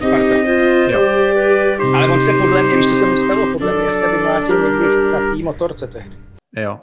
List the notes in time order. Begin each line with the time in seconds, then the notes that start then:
0.00 C4 D#4 G4 D#5
0.44 F4 C5
0.91 G3 G4 D5
1.34 B4
1.77 C3 D#4 G4 C5
2.71 C4
3.58 F#3 D4 A4 D5
4.47 G3 G4 A#4